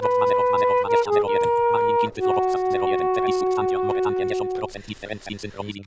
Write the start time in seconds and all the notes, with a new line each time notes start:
0.00 B4
0.85 A#4
1.04 G#4
1.23 A#4
2.15 F#4